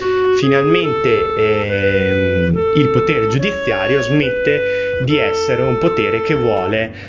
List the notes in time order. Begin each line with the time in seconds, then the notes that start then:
0.00 F#4
0.41 G#4
0.82 A4
1.67 B4
2.53 A4
3.38 C#5
4.22 B4
5.07 A4